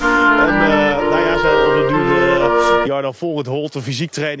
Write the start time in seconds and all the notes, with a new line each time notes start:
0.00 A#3 D4 F4 A#4
0.25 A3
0.46 G3 G4
0.70 A4
0.93 D3 F4 A#4
1.42 D#3 G4 C5
1.92 F3 F4 A4
2.38 A#3 A#4 D5